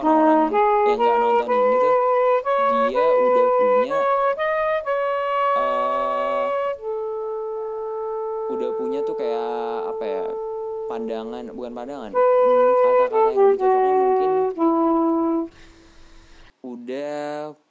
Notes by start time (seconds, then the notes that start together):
0.02 D#4
0.50 G#4
0.96 A#4
1.46 B4
2.42 C#5
2.93 B4
3.87 C#5
4.36 D#5
4.83 C#5
6.76 A4
12.12 B4
13.10 A4
13.32 G4
13.56 F#4
14.53 E4